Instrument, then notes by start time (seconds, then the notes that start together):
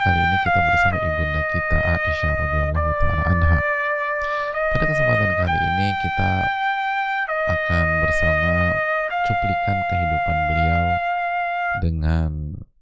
trumpet
0.00 G5
0.45 F5
0.92 D#5
2.74 D5
4.53 D#5
5.46 G5
7.27 D#5
9.10 F5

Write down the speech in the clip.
kali ini kita bersama ibunda kita Aisyah radhiyallahu taala anha. Pada kesempatan kali ini kita akan bersama cuplikan kehidupan beliau dengan